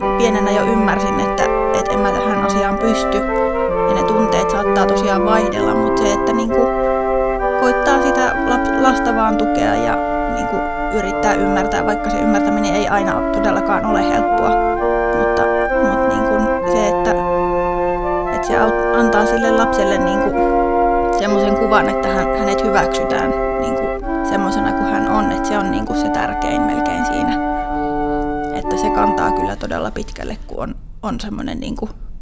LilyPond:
<<
  \new Staff \with { instrumentName = "flute" } { \time 4/4 \tempo 4 = 65 d''2. e''4 | d''2 c''4 e''4 | g''2 f''2~ | f''2 e''4 f''4 |
g''2 a''2 | g''2 f''4 e''4~ | e''2 g''2 | fis''2. a''4 | }
  \new Staff \with { instrumentName = "saxophone" } { \time 4/4 b'4. c''8 d''4. c''8~ | c''4 b'4 g'4 c''4 | d''4 a'2.~ | a'1 |
d''4 c''2~ c''8 d''16 e''16 | d''4 c''4 ais'4 c''4~ | c''2 a'2~ | a'1 | }
  \new Staff \with { instrumentName = "saxophone" } { \time 4/4 g'2.~ g'8 a'16 ais'16 | a'4 g'8 f'8 e'4 g'4~ | g'8 f'8 e'4 d'2~ | d'2 e'4 f'4~ |
f'4 e'4 f'2~ | f'4 e'4 f'4 g'4~ | g'2 e'2 | d'2. fis'4 | }
  \new Staff \with { instrumentName = "bassoon" } { \time 4/4 g4. a8 b8 g8 c'4 | f4 g4 c4 c'4 | b4 cis'4 d'2 | d4 d'4 cis'4 d'8 a8 |
ais4 c'4 f2 | ais4 c'8 cis'4. c'4~ | c'2 cis'2 | d'2 d4 d'4 | }
>>